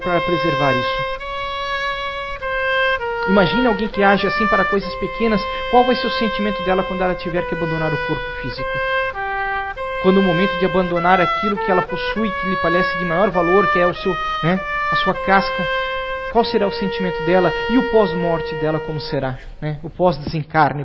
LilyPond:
\new Staff \with { instrumentName = "oboe" } { \time 4/4 \tempo 4 = 100 c''2 cis''2 | c''4 ais'4. c''8 d''4 | c''1~ | c''16 b'2 c''4 g'8.~ |
g'16 c''2 e''4 a'8 b'16~ | b'16 cis''2 d''4 dis''8.~ | dis''16 d''4 c''2 ais'8.~ | ais'1 | }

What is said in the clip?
para preservar isso. Imagine alguém que age assim para coisas pequenas, qual vai ser o sentimento dela quando ela tiver que abandonar o corpo físico? Quando o momento de abandonar aquilo que ela possui, que lhe parece de maior valor, que é o seu, né, a sua casca, qual será o sentimento dela e o pós-morte dela como será, né? O pós-desencarne,